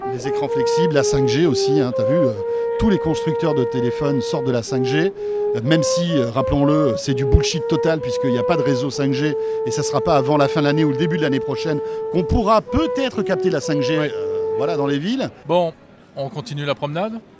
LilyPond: \new Staff \with { instrumentName = "horn" } { \time 4/4 \tempo 4 = 128 g'8 gis'8 ais'4 gis'4 g'4 | c''4 ais'2.~ | ais'2 g'4 gis'4 | c''4 cis''8 c''8 cis''4 gis'4 |
ais'4 b'2 a'4~ | a'1~ | a'2. b'4 | fis'4 b'4 a'2 | }